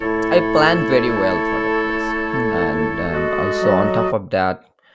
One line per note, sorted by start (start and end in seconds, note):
0.00 1.03 A2
0.00 3.09 E4
0.00 4.10 A4
0.00 3.10 C#5
1.03 3.10 A3
3.10 3.60 G#3
3.10 4.12 F#4
3.10 4.12 D#5
3.60 4.12 F#3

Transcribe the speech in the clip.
I planned very well for that race, Hmm. and um, also on top of that,